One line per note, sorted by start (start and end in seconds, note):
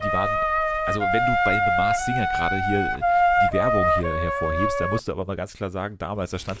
0.00 1.00 D#5
1.00 1.97 F5
1.97 2.97 F#5
3.00 3.50 F5
3.50 4.00 D#5
4.02 4.99 C#5